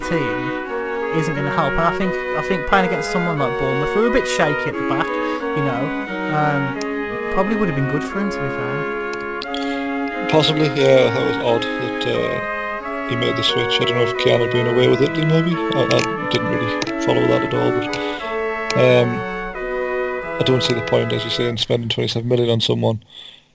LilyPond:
<<
  \new Staff \with { instrumentName = "trumpet" } { \time 4/4 \tempo 4 = 89 b'4 cis''2 dis''4 | f''4 fis''4 dis''4 cis''4 | fis''2 dis''2 | cis''2 f''2 |
fis''4 gis''4 dis''4 e''4 | fis''8 e''8 dis''4 e''4 cis''4 | d''4 e''4 fis''4 e''4 | fis''4 dis''4 e''2 | }
  \new Staff \with { instrumentName = "trumpet" } { \time 4/4 fis'4. gis'8 ais'4 b'4~ | b'4 cis''4 b'8 ais'8 gis'4 | cis''8 b'8 ais'4 gis'4. fis'8 | f'2 gis'2 |
ais'4 gis'4 c''4 cis''4~ | cis''4 b'2 a'4~ | a'8 gis'8 a'4. b'8 cis''4~ | cis''4 b'2. | }
  \new Staff \with { instrumentName = "viola" } { \time 4/4 dis'4 cis'4 fis'2 | gis'4 fis'2 e'8 dis'8 | cis'4 dis'8 cis'4 ais8 c'4 | gis2 cis'4 dis'4 |
cis'4 dis'4 gis'2 | fis'2 e'2 | d'4 e'4 fis'8 gis'8 a'4~ | a'4 fis'4 gis'2 | }
  \new Staff \with { instrumentName = "bassoon" } { \time 4/4 b4 ais4 fis4 b4 | ais8 gis8 ais4 b4 cis'8 b8 | ais8 gis8 fis4 gis4 gis,4 | cis2 cis'4 c'4 |
ais4 c'4 gis4 cis'4 | ais4 b8 a8 gis4 a4 | b4 cis'4 d'4 a4 | fis4 b4 e2 | }
>>